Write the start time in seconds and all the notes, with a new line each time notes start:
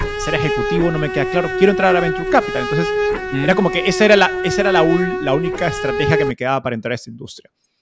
0.00 G#4
0.82 F#4
2.35 G#4
3.16 F#4
5.55 G#4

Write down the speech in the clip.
ser ejecutivo no me queda claro, quiero entrar a Venture Capital. Entonces, era mm. como que esa era, la, esa era la, la, única estrategia que me quedaba para entrar a esta industria.